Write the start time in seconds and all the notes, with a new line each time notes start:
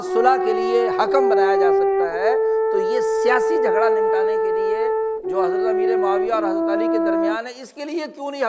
0.01 F#4
1.04 G4
2.10 A4
5.23 F#4
6.33 E4